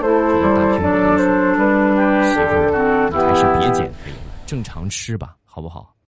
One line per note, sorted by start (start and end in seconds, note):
0.00 0.38 A3
0.00 0.79 E4
0.00 1.96 A4
0.00 0.79 C5
0.42 0.80 G3
0.79 1.57 F#3
0.79 2.72 D4
0.79 1.17 D5
1.17 1.56 C5
1.57 2.33 G3
1.57 2.35 B4
1.96 2.72 G4
2.33 3.10 D3
2.33 3.12 A4
2.72 3.11 C4
2.72 3.10 F#4
3.10 3.88 E3
3.10 3.89 B3
3.10 3.87 E4
3.10 3.90 G4